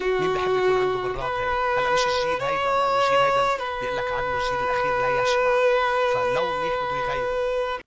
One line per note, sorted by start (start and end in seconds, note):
0.00 1.16 F#4
1.20 2.39 B4
2.39 3.58 C#5
3.58 7.78 B4